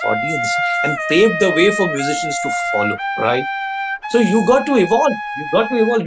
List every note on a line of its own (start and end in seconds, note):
0.00 0.97 F5
0.97 1.97 D#5
1.98 2.98 F5
2.98 3.98 G5
4.02 5.98 G#5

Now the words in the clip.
audience and paved the way for musicians to follow, right? So you got to evolve. You got to evolve.